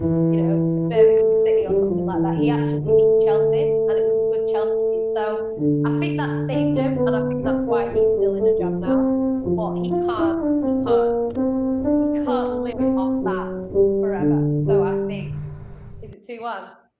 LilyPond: \new Staff \with { instrumentName = "tuba" } { \time 4/4 \tempo 4 = 127 e2 a4. g8 | f8 e8 d4 a2~ | a2.~ a8. d16~ | d4.~ d16 d'8 c'8 b4 c'16~ |
c'16 ais8 a8 g8 a8 f8 c'4~ c'16 | f4 f'8 e'8 d'8 c'8 ais4 | c'4 d'4 b4 c'4 | fis4 g4 d4 g4 | }